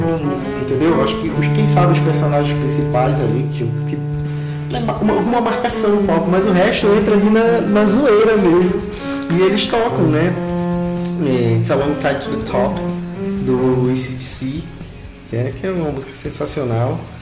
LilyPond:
\new Staff \with { instrumentName = "double bass" } { \time 4/4 \tempo 4 = 137 e8 fis8 gis4 a4 d4~ | d1~ | d2.~ d8 d'8 | c'8 b8 a8 g4 c'4 f8 |
g8 a8 f8 c'4. ais8 gis8~ | gis8 cis'4 c'4 c4 f8~ | f2. c'4 | a8 g8 f4 g4 c4 | }